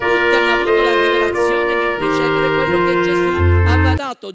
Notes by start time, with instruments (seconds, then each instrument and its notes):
0.00 tuba A#3, clarinet F4, oboe A#4, trumpet D5
0.65 tuba A3, oboe C5, trumpet D#5
1.33 tuba A#3, oboe A#4, trumpet D5
1.97 tuba D#3, clarinet G4, trumpet C5
2.67 tuba F3, clarinet F4
3.33 tuba F2, oboe A4
3.63 clarinet D#4